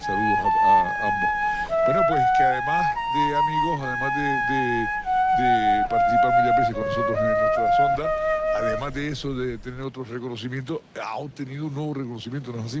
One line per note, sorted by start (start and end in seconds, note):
0.00 0.42 G#5
0.43 0.83 A5
0.83 1.67 G#5
1.69 2.11 E5
2.11 2.51 F#5
2.51 2.93 G#5
2.94 3.78 A#5
3.79 5.03 G#5
5.03 5.87 F#5
5.88 6.72 F5
6.72 7.14 C#5
7.14 7.56 D#5
7.56 7.98 F5
8.00 8.84 D#5